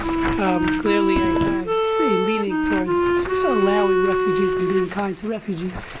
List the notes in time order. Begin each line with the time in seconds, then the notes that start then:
0.00 E4
0.40 D#4
0.82 E4
1.64 A4
2.47 D#4
2.84 F4
3.25 F#4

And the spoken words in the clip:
Um, clearly, I have a leaning towards allowing refugees and being kind to refugees